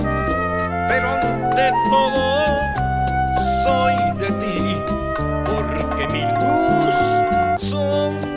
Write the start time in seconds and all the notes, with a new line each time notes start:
0.02 D#5
0.69 F5
1.40 F#5
1.72 A#5
2.07 G#5
2.75 F#5
3.44 F5
4.14 D#5
6.19 F5